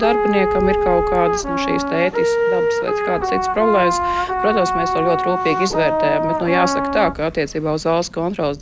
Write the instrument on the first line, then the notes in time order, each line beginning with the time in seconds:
trombone
0.00 G#4
1.42 C#4
2.13 A#4
2.86 G#4
3.20 F#4
3.57 F4
4.28 F#4
5.72 D#4
6.44 C#4